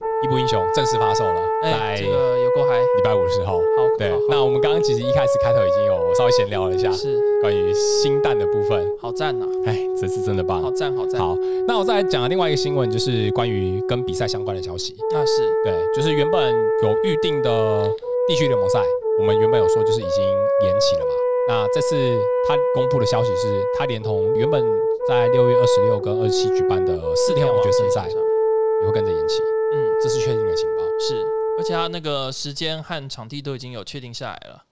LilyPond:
\new Staff \with { instrumentName = "horn" } { \time 4/4 \tempo 4 = 60 a'2 b'4. a'8 | gis'4 cis''4 b'8 fis'8 gis'4~ | gis'4 fis'2.~ | fis'2. a'4~ |
a'2 b'4 a'4 | cis''4 b'2. | a'4 b'4 fis'4 b'4 | a'1 | }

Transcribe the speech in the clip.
《一部英雄》正式发售了，在这个有够嗨，礼拜五的时候。好，对。那我们刚刚其实一开始开头已经有稍微闲聊了一下，是关于新蛋的部分。好赞呐！哎，这次真的棒，好赞，好赞。好，那我再来讲另外一个新闻，就是关于跟比赛相关的消息。那是对，就是原本有预定的地区联盟赛。我们原本有说就是已经延期了嘛，那这次他公布的消息是，他连同原本在六月二十六跟二十七举办的四天王决胜赛也会跟着延期。嗯，这是确定的情报。是，而且他那个时间和场地都已经有确定下来了。